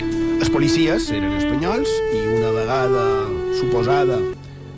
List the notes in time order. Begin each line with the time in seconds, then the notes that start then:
0.00 E4
1.06 D4
1.63 A4
2.69 G4
3.24 F#4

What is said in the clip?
Policies eren espanyols i una vegada suposada